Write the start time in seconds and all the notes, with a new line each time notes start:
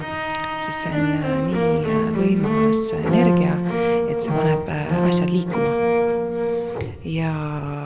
0.00 D#4
0.92 D4
1.21 C4
1.53 A#3
1.84 A3
2.14 G3
2.44 A3
3.09 F3
3.69 A#3
4.28 D#3
4.90 F3
5.53 A#3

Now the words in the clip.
Sest see on äh, nii äh, võimas energia, et see paneb asjad liikuma. ja,